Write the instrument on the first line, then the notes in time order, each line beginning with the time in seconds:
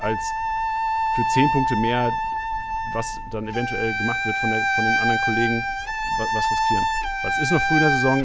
violin
0.00 A5
3.53 G5
5.87 A5
7.03 G5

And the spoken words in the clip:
als für 10 Punkte mehr, was dann eventuell gemacht wird von, der, von dem anderen Kollegen, was, was riskieren. Weil es ist noch früh in der Saison